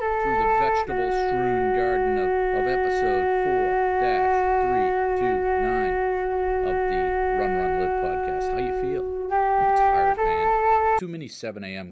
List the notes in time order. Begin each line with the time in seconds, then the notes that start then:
0.00 A4
0.86 F#4
9.30 G4
10.17 A4